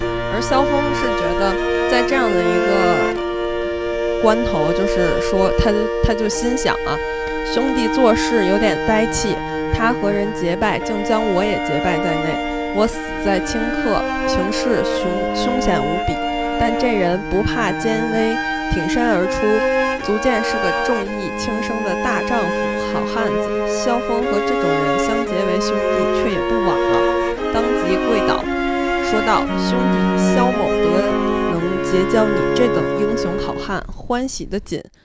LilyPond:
<<
  \new Staff \with { instrumentName = "violin" } { \time 4/4 \tempo 4 = 57 d''4. dis''8 f''4 d''4~ | d''2 g''2~ | g''2~ g''16 f''4.~ f''16~ | f''16 g''2 f''4.~ f''16~ |
f''16 g''2 gis''8. g''4 | gis''2 dis''4 f''4 | dis''4 cis''4 dis''4 f''4 | dis''2 cis''2 | }
  \new Staff \with { instrumentName = "violin" } { \time 4/4 ais'2 c''4 ais'4~ | ais'1~ | ais'1~ | ais'4~ ais'16 c''2 ais'8.~ |
ais'2~ ais'16 c''8. cis''4 | c''2. cis''4 | c''4 ais'4 gis'8 fis'8 f'4 | ais'4 gis'8 fis'8 f'2 | }
  \new Staff \with { instrumentName = "viola" } { \time 4/4 f'1~ | f'2 dis'2~ | dis'2~ dis'16 d'4.~ d'16~ | d'16 dis'2. d'8.~ |
d'16 dis'2.~ dis'8.~ | dis'2 gis'2~ | gis'8 fis'8 f'4 dis'4 cis'4~ | cis'4 c'4 gis2 | }
  \new Staff \with { instrumentName = "cello" } { \time 4/4 ais,4 ais4 a4 ais4~ | ais2 dis'2~ | dis'16 dis2 ais4.~ ais16~ | ais16 dis'8 d'8 c'8 ais8 gis4 ais8.~ |
ais16 dis4 dis'4 c'8. ais4 | gis2. cis'4 | gis4 ais4 c'4 cis'4 | fis4 gis4 cis2 | }
>>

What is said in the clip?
而萧峰是觉得，在这样的一个关头，就是说，他就他就心想啊，兄弟做事有点呆气，他和人结拜，竟将我也结拜在内，我死在顷刻，情势凶凶险无比。但这人不怕艰危，挺身而出。足见是个重义轻生的大丈夫、好汉子。萧峰和这种人相结为兄弟，却也不枉了，当即跪倒，说道：“兄弟萧某得能结交你这等英雄好汉，欢喜的紧。